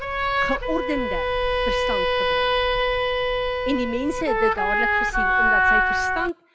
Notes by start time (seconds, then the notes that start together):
0.00 C#5
0.61 B4
4.26 A4
4.55 G#4
5.12 F#4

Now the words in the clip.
geordende verstand gebring. En die mense het dit dadelik gesien omdat sy verstand